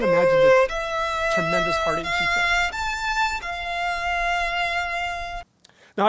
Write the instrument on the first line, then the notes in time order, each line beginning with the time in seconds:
violin
0.00 C5
0.68 E5
2.03 F5
2.72 A5
3.41 F5